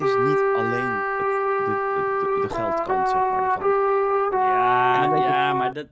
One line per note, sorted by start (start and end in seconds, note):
0.00 2.50 G4
2.52 2.88 E4
2.88 3.59 F#4
3.60 4.31 G4
4.31 5.73 F#4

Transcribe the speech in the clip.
is niet alleen het, de, de, de geldkant, zeg maar, ervan. Ja, ja maar dat,